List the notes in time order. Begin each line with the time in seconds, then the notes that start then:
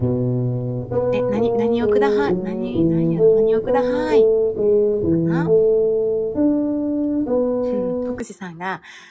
0.00 B2
0.91 B3
1.36 A#3
1.80 G#3
2.27 F#3
2.74 E3
3.17 A3
3.66 B3
4.09 A3
4.57 G#3
5.02 E3
5.45 A3
6.34 D4
7.26 B3